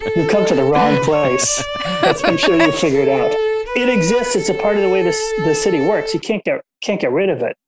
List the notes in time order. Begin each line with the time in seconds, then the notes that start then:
0.00 A4
0.72 B4
1.12 C#5
1.45 D5
2.18 C#5
2.93 A4
3.65 B4
4.36 A4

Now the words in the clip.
You've come to the wrong place. I'm sure you figured out. It exists. It's a part of the way this the city works. You can't get can't get rid of it.